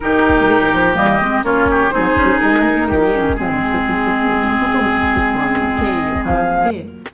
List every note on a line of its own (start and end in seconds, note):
0.00 0.73 D#3
0.00 0.95 D#4
0.00 1.45 G4
0.00 0.95 A#4
0.73 0.97 F3
0.95 1.21 G3
0.95 1.19 A#3
0.95 1.43 D#5
1.21 1.43 G#3
1.21 1.43 C4
1.43 1.91 A#3
1.43 1.90 C#4
1.43 1.69 F4
1.43 1.90 C#5
1.71 1.93 G4
1.90 2.15 C4
1.90 3.10 D#4
1.90 2.88 G#4
1.90 2.38 C5
2.15 2.39 C#4
2.38 2.89 D#4
2.38 3.10 A#4
2.88 3.37 D#3
2.88 3.35 G4
3.12 3.36 C#4
3.12 5.75 G#4
3.35 6.24 G#3
3.35 6.71 C4
3.35 6.71 G#4
5.75 6.23 D#5
6.24 6.71 F3
6.24 6.71 F5